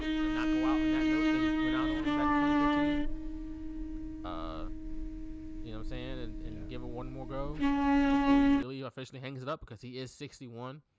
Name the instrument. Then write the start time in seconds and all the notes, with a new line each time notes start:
viola
0.00 D#4
2.04 D4
3.05 D#4
7.59 C#4